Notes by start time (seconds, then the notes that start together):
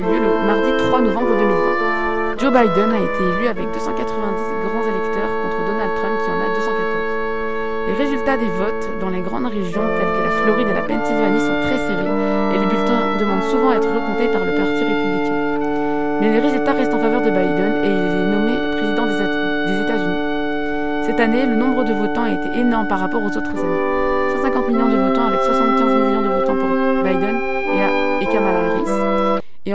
0.00 A3 E4 A4 C5
0.60 C4
1.16 B3 F4 G#4 D5
1.77 A3 A4
2.35 G#3 E4 B4 E5
2.93 D5
3.53 A3 A4 C#5
9.68 F3 A3 D5
10.32 E3
10.86 D3 D4 F5
12.04 G3 A#4 E5
13.23 A3 C#4 A4
13.82 F5
14.41 D3 D4
15.60 F#5
23.53 B3 G4 D5
24.70 C4 E5
26.47 C5
27.04 G5
27.63 B3 D4
28.22 A3 E4 C5
28.84 G3 B4 E5